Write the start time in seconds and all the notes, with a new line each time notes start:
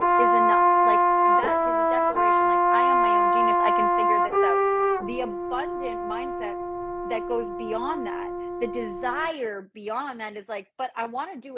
0.00 F4
1.45 E4
2.15 F4
4.32 G4
5.00 F4